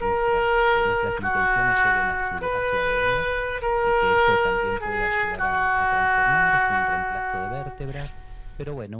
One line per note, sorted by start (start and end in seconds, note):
0.00 1.20 A#4
1.22 2.41 F#4
2.41 3.61 B4
3.62 4.80 A#4
4.80 5.38 G#4
5.38 7.78 F#4